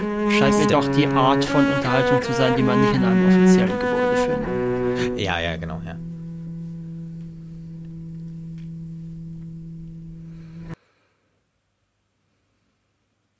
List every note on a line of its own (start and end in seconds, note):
0.00 0.73 G#3
0.73 1.47 C#3
1.47 1.84 C#4
1.86 2.22 B3
2.22 2.58 A#3
2.58 2.95 G#3
2.96 3.67 F#3
3.67 4.41 B3
4.46 5.19 B2
5.19 10.74 E3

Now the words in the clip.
scheint Das mir doch die Art von Unterhaltung zu sein, die man nicht in einem offiziellen Gebäude führen würde. Ja, ja, genau. Ja.